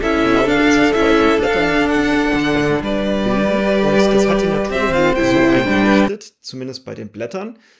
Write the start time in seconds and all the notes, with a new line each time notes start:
0.00 C#4 E4 A4 E5
0.46 D4 F5
0.92 C#4 E4 E5
1.37 D4 F5
1.45 D4
1.88 F#5
2.34 D3
2.81 G3 B4 D5
3.27 G4
4.69 C4 C5 E5
4.93 F4 F5
5.15 C3 E4 G5
5.64 G3 D4
5.85 B4